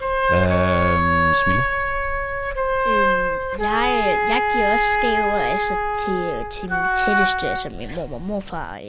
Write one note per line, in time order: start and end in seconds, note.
0.00 0.48 C5
0.48 2.55 C#5
2.55 3.58 C5
3.58 6.68 G#4
6.68 7.71 F#4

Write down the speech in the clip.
Uh, Smilla? Øhm, jeg, jeg giver også gaver altså, til, til min tætteste, altså min mor og morfar,